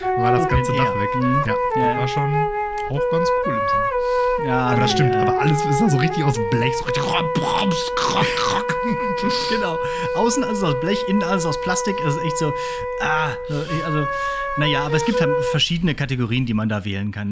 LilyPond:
\new Staff \with { instrumentName = "flute" } { \time 4/4 \tempo 4 = 123 fis'4 b'4. cis''8 b'8 a'8 | gis'2 b'4 cis''4 | b'4 ais'8 gis'8 fis'4 gis'4 | fis'8 gis'8 ais'4 b'2~ |
b'1~ | b'1~ | b'1 | cis''2 b'8 ais'8 b'4 | }